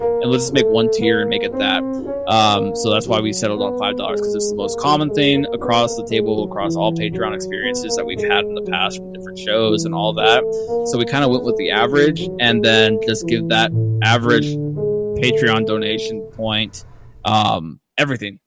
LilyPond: \new Staff \with { instrumentName = "tuba" } { \time 4/4 \tempo 4 = 118 ais4 a4 ais4 c'4 | cis'4 ais4 fis4 b4 | gis4 ais8 fis8 gis8 ais8 b8 ais8 | gis8 fis8 e4 fis4 b8 ais8 |
gis4 fis2 e4 | a4 ais4 b8 a8 gis8 e8 | fis8 gis8 a4 e4 a,4 | d4 gis4 a2 | }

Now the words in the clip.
and let's just make one tier and make it that. Um, so that's why we settled on five dollars because it's the most common thing across the table, across all Patreon experiences that we've had in the past from different shows and all that. So we kind of went with the average, and then just give that average Patreon donation point um, everything.